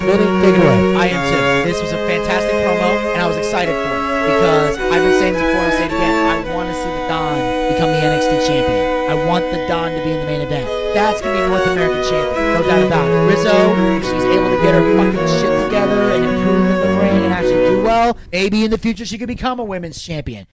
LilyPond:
<<
  \new Staff \with { instrumentName = "violin" } { \time 4/4 \tempo 4 = 107 cis''2 f''4 dis''4~ | dis''2~ dis''8 e''4.~ | e''8 fis''4 gis''4 a''4 fis''8~ | fis''1~ |
fis''2. dis''4 | e''8 fis''8 dis''4 e''8 dis''8 cis''4~ | cis''4 b'2 cis''4 | dis''4 cis''2 b'4 | }
  \new Staff \with { instrumentName = "violin" } { \time 4/4 ais'2 cis''4 c''4~ | c''2~ c''8 cis''4.~ | cis''8 b'2 cis''4 b'8~ | b'1~ |
b'1 | cis''4 b'2. | ais'4 fis'4 gis'4 fis'4~ | fis'2~ fis'8 e'8 dis'4 | }
  \new Staff \with { instrumentName = "viola" } { \time 4/4 fis'2 gis'2~ | gis'2.~ gis'8 a'8~ | a'8 fis'4 e'8 dis'8 e'4 dis'8~ | dis'1~ |
dis'2. gis'4 | fis'2 e'8 fis'8 gis'4 | fis'8 e'8 dis'4 e'4 ais4 | b2 ais4 fis4 | }
  \new Staff \with { instrumentName = "cello" } { \time 4/4 fis2 cis4 gis4~ | gis2~ gis8 cis'4.~ | cis'8 dis'4 e'4 a4 b8~ | b1~ |
b1 | ais4 b8 ais8 gis8 fis8 e4 | fis4 b,4 e8 fis8 e8 dis8 | cis8 b,8 fis4 fis,4 b,4 | }
>>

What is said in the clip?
Vinny, take it away. I am too. This was a fantastic promo, and I was excited for it because I've been saying this before, and I'll say it again. I want to see the Don become the NXT champion. I want the Don to be in the main event. That's gonna be North American champion, no doubt about it. Rizzo, if she's able to get her fucking shit together and improve in the ring and actually do well, maybe in the future she could become a women's champion.